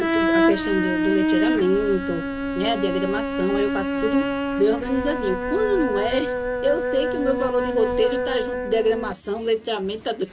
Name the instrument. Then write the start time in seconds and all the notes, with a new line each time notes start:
cello
0.00 E4
0.52 D#4
1.61 C#4
4.83 B3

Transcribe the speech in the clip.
a questão do, do letreiramento, né? A diagramação, aí eu faço tudo bem organizadinho. Quando não é, eu sei que o meu valor de roteiro tá junto diagramação, letramento, tá,